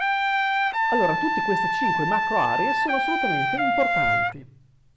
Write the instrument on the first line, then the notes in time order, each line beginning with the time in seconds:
trumpet
0.00 G5
0.73 A5
2.88 G5
3.58 F5